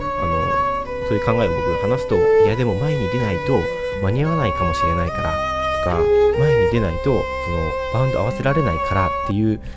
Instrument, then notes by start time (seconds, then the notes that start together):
viola
0.00 C#5
0.85 B4
2.10 A4
2.52 B4
4.24 C#5
5.07 D#5
5.92 G#4
6.33 A#4
6.74 C5
8.47 C#5